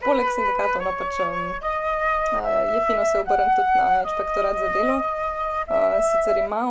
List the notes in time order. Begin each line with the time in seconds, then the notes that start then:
0.01 B4
0.79 C#5
1.61 D#5
2.43 E5
3.24 F#5
4.03 D#5
5.67 E5